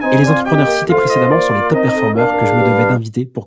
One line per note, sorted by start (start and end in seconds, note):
0.00 0.65 C4
0.00 0.22 D#4
0.00 0.22 C5
0.00 0.43 G#5
0.22 0.46 F4
0.22 0.44 D5
0.44 0.88 G4
0.44 0.86 D#5
0.44 0.87 G5
0.65 0.86 A#3
0.88 1.28 A3
0.88 1.74 F4
0.88 1.53 C5
0.88 1.09 F5
1.09 1.30 D#5
1.28 1.70 A#3
1.28 1.73 D5
1.53 1.94 A#4
1.70 2.13 C4
1.70 2.16 D#4
1.70 2.16 D#5
1.94 2.15 A4
2.13 2.34 A#3
2.13 2.98 D4
2.13 2.57 A#4
2.13 2.98 F5
2.41 2.57 G#3
2.57 2.98 G3
2.57 2.98 B4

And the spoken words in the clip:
Et les entrepreneurs cités précédemment sont les top performers que je me devais d'inviter pour